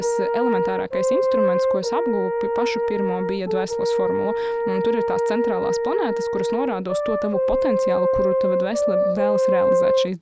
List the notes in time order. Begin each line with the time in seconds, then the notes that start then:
0.00 A#4
0.90 C5
1.82 A#4
3.45 A4
3.68 A#4
6.87 D5
7.32 C5
8.72 D5
9.17 C5